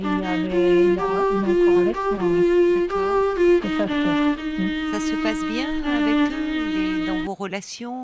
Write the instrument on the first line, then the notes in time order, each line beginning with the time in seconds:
viola
0.03 D4
0.23 D#4
0.52 F4
0.98 G4
1.45 F4
1.94 G4
2.20 F4
2.89 G4
3.36 F4
3.62 D#4
3.87 D4
4.37 D#4
5.83 D4
6.30 D#4